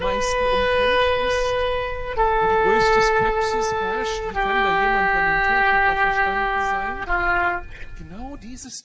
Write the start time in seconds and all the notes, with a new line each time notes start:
0.00 B4
2.16 A4
4.33 G4
7.06 F4